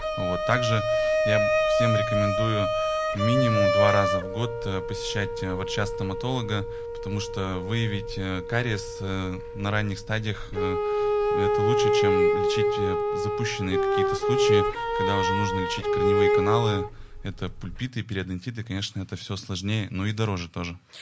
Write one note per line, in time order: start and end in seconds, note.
0.00 3.16 D#5
3.18 4.21 D5
4.21 10.53 A#4
10.55 13.69 G#4
13.69 14.20 G4
14.20 14.73 G#4
14.74 15.79 A#4
15.82 16.87 G#4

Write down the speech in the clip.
Вот. Также я всем рекомендую минимум два раза в год э, посещать э, врача-стоматолога, потому что выявить э, кариес на ранних стадиях это лучше, чем лечить э, запущенные какие-то случаи, когда уже нужно лечить корневые каналы, это пульпиты, периодонтиты, конечно, это все сложнее, но и дороже тоже.